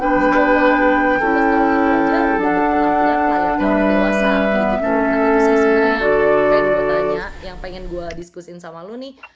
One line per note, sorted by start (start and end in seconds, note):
0.00 1.20 B3
0.00 1.20 D4
0.00 1.20 B4
0.00 2.40 G5
1.20 2.38 C#4
1.20 2.41 E4
1.20 3.58 A4
2.38 3.58 D4
2.38 4.17 D4
2.38 3.60 F#5
3.58 4.79 G3
3.58 4.78 B4
3.58 5.99 E5
4.17 4.47 C#4
4.51 4.80 B3
4.80 6.00 A3
4.80 5.99 C#4
4.80 7.22 A4
5.99 7.20 D3
5.99 7.19 F#4
5.99 7.19 D5